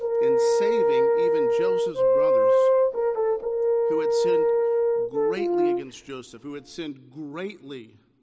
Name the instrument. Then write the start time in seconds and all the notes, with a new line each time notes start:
horn
0.00 A#4
1.94 C5
2.94 A#4
3.15 A4
3.42 A#4
5.12 A4
5.36 F4